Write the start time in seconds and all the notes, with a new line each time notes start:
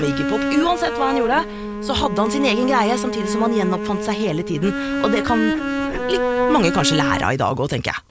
0.00 C#4
0.65 A#3
1.34 G#3
4.62 C#4
5.26 D#4
5.57 C#4
5.96 B3
6.57 C#4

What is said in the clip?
med Iggy Pop. Uansett hva han gjorde, så hadde han sin egen greie, samtidig som han gjenoppfant seg hele tiden. Og det kan litt mange kanskje lære av i dag òg, tenker jeg.